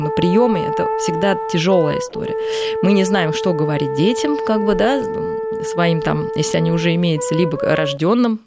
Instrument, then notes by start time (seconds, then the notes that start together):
horn
0.00 A4
1.67 B4
2.13 A4
7.14 B4
7.54 C#5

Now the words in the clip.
на приеме, это всегда тяжелая история. Мы не знаем, что говорить детям, как бы, да, своим там, если они уже имеются, либо рожденным,